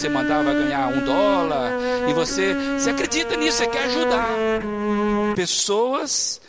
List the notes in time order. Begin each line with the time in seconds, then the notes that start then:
0.00 D4
0.74 C#4
1.50 B3
2.28 C#4
3.06 A#3
3.82 B3
4.22 A3
4.61 G#3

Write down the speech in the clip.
você mandava ganhar um dólar, e você, você acredita nisso, você quer ajudar. Pessoas